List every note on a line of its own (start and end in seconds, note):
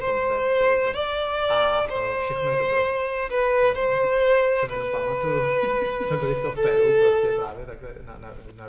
0.00 0.93 C5
0.93 1.87 D5
1.89 3.29 C5
3.30 3.74 B4
3.74 4.68 C5
4.68 6.55 B4
6.55 7.48 A4